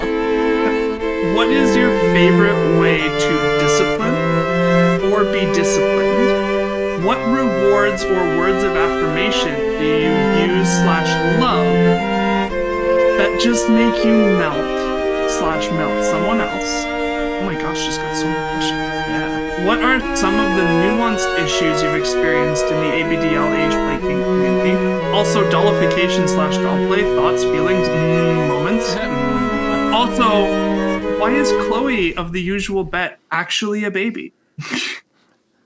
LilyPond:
<<
  \new Staff \with { instrumentName = "violin" } { \time 4/4 \tempo 4 = 60 a'4 c''2 f''4 | e''4 d''2 e''4~ | e''2 f''8 g''4 f''8~ | f''8 c''4 d''4 dis''4 f''8~ |
f''4. g''2~ g''8 | gis''4 fis''8 e''8 dis''4 e''4 | dis''4 cis''2 dis''4~ | dis''4 e''4 dis''8. cis''16 b'4 | }
  \new Staff \with { instrumentName = "violin" } { \time 4/4 e'4 a'2 d''4 | c''4 b'2 c''4 | g'4. a'4 ais'4 a'8 | ais'8 c''4 ais'8 gis'8 g'4 c''8~ |
c''8 ais'2.~ ais'8 | cis''2 b'4. ais'8 | b'2 ais'4 b'4~ | b'2 ais'4 gis'4 | }
  \new Staff \with { instrumentName = "viola" } { \time 4/4 c'4 e'4 f'8 g'8 a'4 | g'1 | c'1~ | c'8 f'2 dis'4.~ |
dis'8 d'4 dis'2~ dis'8 | e'4 fis'2 e'4 | fis'4 gis'4 fis'2~ | fis'4 b8 cis'8 dis'2 | }
  \new Staff \with { instrumentName = "cello" } { \time 4/4 a4. g8 f8 e8 d4 | e8 f8 g2 c4 | c'4 b8 a8 g8 f8 e8 f8 | g8 a4 ais4 c'8 ais8 gis8~ |
gis8 ais4 dis2 dis'8 | cis'8 b8 ais4 b8 ais8 gis4 | fis4 e4 fis4 b,4 | b8 ais8 gis4 g4 gis4 | }
>>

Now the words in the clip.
What is your favorite way to discipline or be disciplined? What rewards or words of affirmation do you use slash love that just make you melt slash melt someone else? Oh my gosh, she's got so many questions. Yeah. What are some of the nuanced issues you've experienced in the ABDL age play kink community? Also, dollification slash doll play, thoughts, feelings, mm, moments. mm. Also, why is Chloe of the usual bet actually a baby?